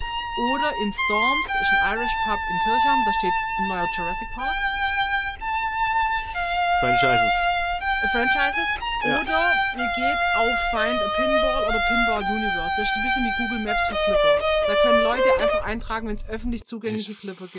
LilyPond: \new Staff \with { instrumentName = "violin" } { \time 4/4 \tempo 4 = 123 ais''2 c'''4 g''4 | a''1~ | a''4 g''2 a''4~ | a''4 f''2. |
g''4. gis''8 ais''8 gis''8 g''4 | f''2 dis''2 | f''4 g''2. | f''8 dis''8 d''8 dis''8 d''4 c''8 d''16 dis''16 | }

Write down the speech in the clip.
Oder im Storms ist ein Irish Pub in Kirchheim, da steht ein neuer Jurassic Park. Franchises. Franchises. Ja. Oder ihr geht auf Find a Pinball oder Pinball Universe. Das ist so ein bisschen wie Google Maps für Flipper. Da können Leute einfach eintragen, wenn es öffentlich zugängliche Ist Flipper gibt.